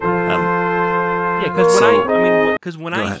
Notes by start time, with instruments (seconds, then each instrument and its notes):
0.00 tuba F3, trombone F4, horn A4, trumpet C5
1.53 tuba A#3, horn A#4, trumpet C#5
2.03 tuba C4, trombone D#4, horn G#4, trumpet D#5